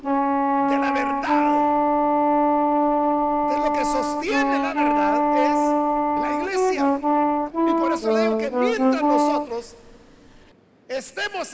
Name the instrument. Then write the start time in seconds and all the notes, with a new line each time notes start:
saxophone
0.00 C#4
1.24 D4
4.25 C#4
4.72 D4
6.50 F#4
6.73 C#4
6.99 D4
7.50 E4
7.99 A3
8.49 B3
8.76 C4
8.97 D4